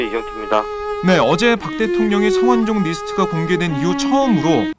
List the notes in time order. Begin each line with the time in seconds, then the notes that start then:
0.00 G#4
1.61 D#4
1.83 F4
2.09 F#4
2.62 G#4
3.68 C#4
4.21 D#4